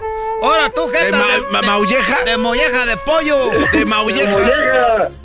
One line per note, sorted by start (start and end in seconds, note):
0.00 0.71 A4
0.73 1.41 B4
1.41 2.11 C#5
2.14 2.85 B4
2.85 4.19 C#5
4.19 4.90 D#5